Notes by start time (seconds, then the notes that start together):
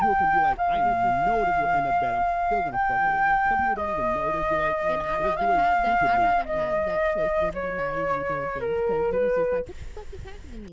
0.00 G5
0.57 F5
2.72 G5
3.76 D#5
5.36 F5
6.45 D#5
7.53 C#5
8.60 A#4
9.11 B4